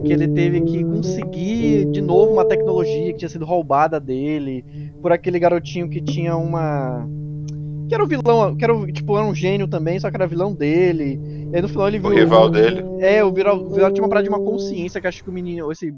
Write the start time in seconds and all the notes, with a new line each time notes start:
0.00 D3
0.53 E3
1.01 F#3
1.60 D3
2.09 A3
3.14 D3
12.11 E3
12.64 F#3
13.71 G3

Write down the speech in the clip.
que ele teve que conseguir de novo uma tecnologia que tinha sido roubada dele, por aquele garotinho que tinha uma. Que era o vilão, que era, o- tipo, era um gênio também, só que era vilão dele. E aí no final ele O viu. rival dele. É, o Viral, o Viral tinha uma parada de uma consciência, que acho que o menino, esse,